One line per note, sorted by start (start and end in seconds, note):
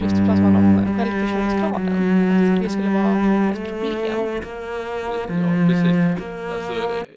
0.00 0.85 G2
0.85 1.73 G3
1.76 2.64 F#3
2.66 3.54 G3
3.54 4.42 A3
4.42 5.28 A#3
5.28 6.16 F3
6.18 7.05 A#3